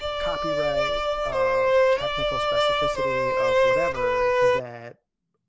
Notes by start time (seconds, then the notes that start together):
0.00 D5
1.32 C5
1.98 D5
2.95 C5
3.95 B4